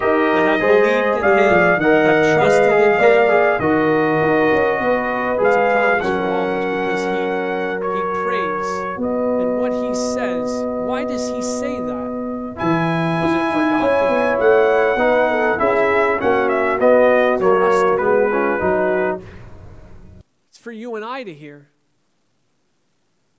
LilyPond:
<<
  \new Staff \with { instrumentName = "trumpet" } { \time 4/4 \tempo 4 = 100 dis''2 f''4 fis''4 | f''2 dis''2~ | dis''4 f''4 fis''2~ | fis''4 cis''2 dis''4~ |
dis''1~ | dis''4 gis''2. | fis''2 e''4 fis''8 e''8 | dis''4 cis''4 b'2 | }
  \new Staff \with { instrumentName = "horn" } { \time 4/4 ais'4 c''4 d''4 dis''4~ | dis''4 d''4 ais'2 | b'2 ais'2~ | ais'2. b'4~ |
b'1~ | b'2. cis''4~ | cis''4 b'8 a'8 gis'4 fis'4~ | fis'2~ fis'8 f'8 fis'4 | }
  \new Staff \with { instrumentName = "trombone" } { \time 4/4 g'4 gis'2 ais'4 | b'8 gis'8 ais'8 gis'8 fis'2~ | fis'4 gis'4 cis'2~ | cis'4 fis'2.~ |
fis'1~ | fis'4 e'2.~ | e'4 dis'4 e'4 cis'4 | b4 ais4 b8 cis'8 dis'4 | }
  \new Staff \with { instrumentName = "tuba" } { \time 4/4 dis'4 gis4 g8 f8 dis4 | gis4 ais4 dis4 dis'8 cis'8 | b4 gis4 fis2~ | fis2. b4~ |
b1~ | b4 e4 e'8 dis'8 cis'8 b8 | a4 b4 cis'4 ais4 | b4 fis4 gis4 fis4 | }
>>